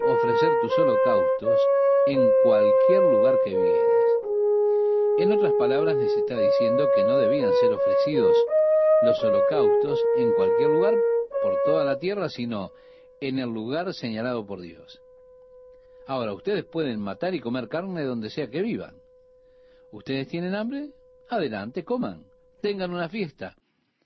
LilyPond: \new Staff \with { instrumentName = "horn" } { \time 4/4 \tempo 4 = 85 ais'4 c''4 cis''4 c''4~ | c''4 ais'4 gis'2~ | gis'4 cis''4. b'8 cis''8 ais'8 | dis''4 cis''8 gis'8 ais'2 |
cis''4 b'2.~ | b'1~ | b'1~ | b'1 | }